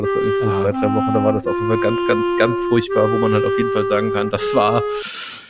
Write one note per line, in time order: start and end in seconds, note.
0.00 0.69 G4
0.69 1.41 C4
1.43 2.87 F4
2.87 4.31 G4
4.37 5.02 G#4